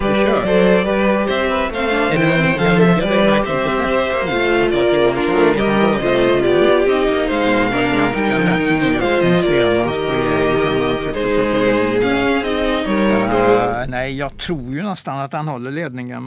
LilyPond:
<<
  \new Staff \with { instrumentName = "violin" } { \time 4/4 \tempo 4 = 140 d''2. e''4 | f''4 g''4 f''8 e''8 d''4 | e''2 f''4 d''4 | ais'4 dis''2 d''4 |
dis''4 f''2 g''4~ | g''4 f''8 dis''8 d''4 dis''4~ | dis''2 c''2 | f''4 dis''4 cis''4 c''4 | }
  \new Staff \with { instrumentName = "violin" } { \time 4/4 b'4 c''4 b'4 c''8 b'8 | c''2. b'4 | c''2. ais'4 | f'4 ais'4 c''4 g'4~ |
g'4 c''4 ais'2~ | ais'8 c''16 d''16 c''4 ais'2~ | ais'2 gis'2~ | gis'2 ais'4 gis'4 | }
  \new Staff \with { instrumentName = "viola" } { \time 4/4 g'4 a'4 g'2 | c'8 d'8 e'8 c'8 a'4 g'4~ | g'2 f'2 | d'4 g'4 f'2 |
dis'2 d'4 dis'4~ | dis'4 f'2 g'4~ | g'2 dis'2 | cis'4 dis'2. | }
  \new Staff \with { instrumentName = "cello" } { \time 4/4 g4 fis4 g4 c'4 | a4 e4 f4 g4 | c'4. ais8 a4 ais4~ | ais8 a8 g4 a4 b4 |
c'8 ais8 gis4 ais8 gis8 g8 f8 | dis4 gis8 f8 ais4 dis4~ | dis2 gis2 | cis'4 c'4 g4 gis4 | }
>>